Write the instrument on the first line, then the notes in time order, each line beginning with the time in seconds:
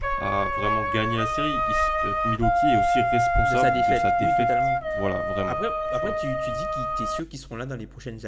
flute
0.02 C#5
1.17 D#5
2.41 F5
4.81 D#5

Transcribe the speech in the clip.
a vraiment gagné la série. Euh, Milwaukee est aussi responsable de sa défaite. De Oui, totalement. Voilà, vraiment. Après, après tu, tu dis que tu es sûr qu'ils seront là dans les prochaines